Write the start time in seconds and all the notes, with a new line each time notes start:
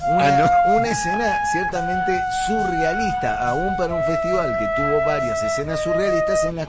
0.00 F5
0.84 G#5
1.72 F#5
3.89 E5
5.63 D#5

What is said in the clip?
Una, ah, no. una escena ciertamente surrealista, aún para un festival que tuvo varias escenas surrealistas en las